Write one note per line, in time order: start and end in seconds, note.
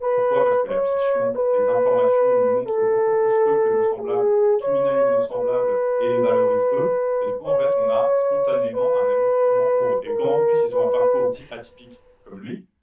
0.00 0.66 B4
0.67 1.33 C#5
1.35 2.65 B4
2.65 3.97 A4
3.98 4.60 G#4
4.60 5.26 C#5
5.31 7.44 B4
7.44 8.73 C#5
8.73 10.05 B4
10.05 10.71 A#4
10.71 11.37 B4